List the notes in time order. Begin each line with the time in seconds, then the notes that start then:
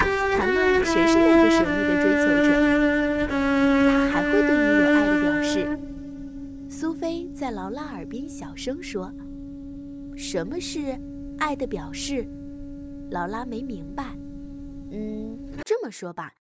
0.00 G4
0.41 F#4
0.83 E4
1.64 D4
3.29 C#4
4.11 D4
5.73 C#4